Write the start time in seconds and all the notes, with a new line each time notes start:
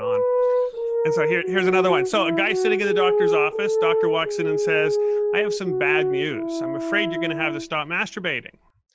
0.00 B4
0.73 A#4
1.40 F#4
2.12 E4
2.45 F#4
2.80 G#4
3.51 A4
4.21 G#4
5.61 F#4
6.29 E4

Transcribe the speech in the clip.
on. And so here, here's another one. So a guy sitting in the doctor's office, doctor walks in and says, I have some bad news. I'm afraid you're going to have to stop masturbating.